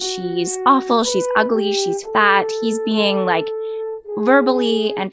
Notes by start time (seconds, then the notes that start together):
0.00 F#4
1.04 B4
1.52 G4
2.03 A4
4.04 G#4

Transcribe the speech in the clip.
she's awful, she's ugly, she's fat. He's being like verbally and